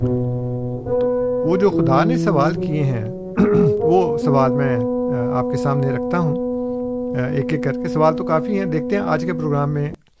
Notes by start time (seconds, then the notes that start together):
0.00 B2
0.86 B3
1.70 E3
2.55 F#3
3.37 G#3
3.80 A#3
4.21 B3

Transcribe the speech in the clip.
تو وہ جو خدا نے سوال کیے ہیں، وہ سوال میں آپ کے سامنے رکھتا ہوں۔ ایک ایک کر کے سوال تو کافی ہیں۔ دیکھتے ہیں آج کے پروگرام میں